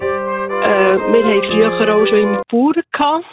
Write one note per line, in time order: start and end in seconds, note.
0.00 0.97 G3
0.00 0.49 G4
0.00 0.48 C5
0.00 0.23 D5
0.26 0.49 C5
0.48 0.98 F4
0.48 0.97 B4
0.48 0.96 D5
0.96 1.22 G#3
0.96 1.22 D#4
0.96 1.45 C5
0.96 1.97 C5
1.22 1.46 G3
1.22 1.34 F4
1.36 1.48 G4
1.47 1.97 F3
1.47 1.97 G#4
1.47 2.43 D5
1.97 2.43 G3
1.97 2.22 G4
1.97 2.43 B4
2.23 2.43 F4